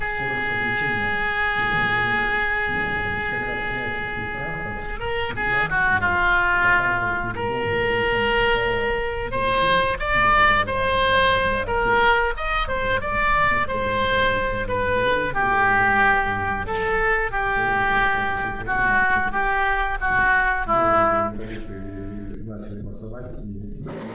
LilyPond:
\new Staff \with { instrumentName = "oboe" } { \time 4/4 \tempo 4 = 90 gis'1~ | gis'2.~ gis'8 ais'8 | gis'8 fis'8 f'2 ais'4~ | ais'2 c''4 d''4 |
c''4. ais'4 dis''8 c''8 d''8~ | d''8 c''4. b'4 g'4~ | g'4 a'4 g'2 | fis'4 g'4 fis'4 e'4 | }